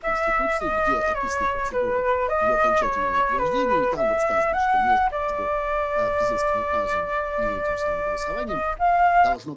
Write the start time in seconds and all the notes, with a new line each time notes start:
0.03 E5
0.59 D#5
1.14 C#5
1.72 B4
2.28 D#5
2.81 C#5
3.38 B4
3.96 E5
4.53 F#5
5.11 D5
8.47 D#5
8.78 F5